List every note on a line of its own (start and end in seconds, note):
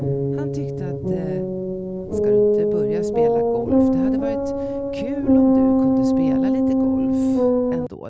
0.00 1.03 C#3
1.03 2.08 F#3
2.11 3.13 G#3
3.13 3.66 A#3
3.69 4.18 C4
4.18 5.23 C#4
5.25 7.34 C4
7.34 7.87 B3